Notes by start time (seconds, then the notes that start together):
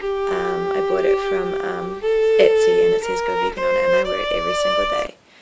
0.00 G4
2.01 A4
3.01 A#4
3.56 C5
4.04 D5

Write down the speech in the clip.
um, I bought it from um, Etsy, and it says "Go Vegan" on it, and I wear it every single day.